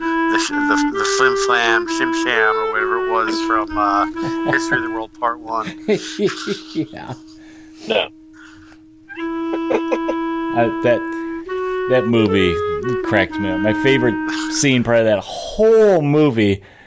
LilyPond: \new Staff \with { instrumentName = "clarinet" } { \time 4/4 \tempo 4 = 131 e'4 d'4 g'4. f'8 | e'4 a'4 fis'4 e'4 | dis'4 e'2 dis'4~ | dis'1~ |
dis'1 | e'1~ | e'4 fis'4. gis'16 a'16 gis'4 | fis'8 e'8 dis'2. | }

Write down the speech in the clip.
the the, the flim flam shim sham or whatever it was from uh, History of the World Part One. yeah. No. I, that that movie cracks me up. My favorite scene, part of that whole movie,